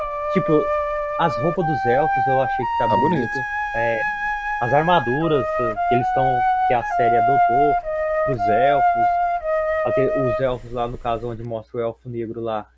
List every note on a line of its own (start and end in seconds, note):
0.00 1.57 D5
1.58 2.61 G5
2.61 3.13 A#5
3.13 5.21 G#5
5.21 5.73 D#5
5.75 5.98 F5
5.98 6.76 F#5
6.80 6.90 G#5
6.90 7.81 F5
7.82 8.35 D#5
8.37 9.40 F5
9.40 10.44 D#5